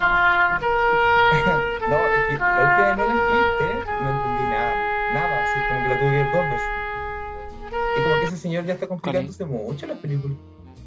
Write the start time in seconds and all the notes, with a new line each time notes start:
0.00 F4
0.61 A#4
1.80 A4
2.39 F4
2.97 A#4
3.85 G#4
7.71 A#4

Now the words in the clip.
Oh. No, es que la última de Nolan que vi, Tenet, no entendí nada. Nada, así como que la tuve que ver dos veces. Y como que ese señor ya está complicándose mucho las películas.